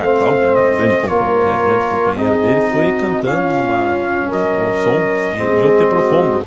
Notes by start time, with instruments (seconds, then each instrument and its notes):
0.00 tuba A3, trombone C4, horn C5, trumpet F5
0.55 trumpet D#5
1.07 tuba A#3, trombone F4, horn A#4, trumpet C#5
2.16 tuba C4, trombone D#4, horn G#4, trumpet D#5
2.70 horn F#4
3.24 tuba C#4, trombone C#4, horn F4, trumpet F5
4.28 tuba F#3, horn A#4, trumpet D#5
5.36 tuba G#3, trombone C4, horn G#4
5.91 horn F#4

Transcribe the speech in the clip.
a Cláudia, né? Grande companheiro. é, grande companheira dele, foi cantando numa, no, com- com o som de Eu Te Propongo,